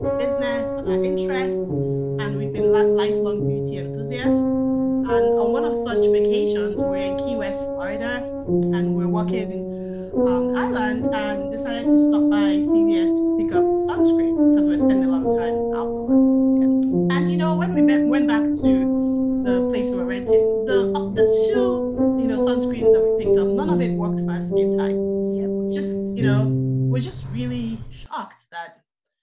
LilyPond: \new Staff \with { instrumentName = "tuba" } { \time 4/4 \tempo 4 = 71 cis'4 fis4 cis4 gis4 | cis4 c'4 ais4 gis4 | cis'2 f4 fis4 | b4 cis'4 d'4 e'4 |
f'8 e'8 d'8 c'8 ais4 c'4 | f4 d'4 c'4 b4 | a8 g8 a8 b8 c'8 b8 a8 g8 | f4 g2 c4 | }